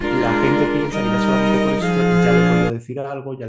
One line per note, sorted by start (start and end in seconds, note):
0.00 0.88 G#3
0.00 0.88 D4
0.00 0.89 F4
0.00 0.91 A#4
0.88 1.79 G3
0.88 2.25 D#4
0.88 1.81 A#4
0.88 1.81 D#5
1.79 2.70 F3
1.79 2.70 G#4
1.79 2.70 F5
2.27 2.70 D4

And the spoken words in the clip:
la gente piensa que ya solamente por eso ya les voy a decir algo, ya